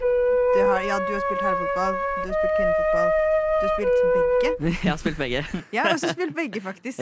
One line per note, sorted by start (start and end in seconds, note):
0.00 0.73 B4
0.73 2.27 C#5
2.28 3.81 D#5
3.81 4.58 B4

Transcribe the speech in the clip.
det har, ja, du har spilt herrefotball, du har spilt kvinnefotball. Du har spilt begge. Jeg har spilt begge. Jeg har også spilt begge, faktisk.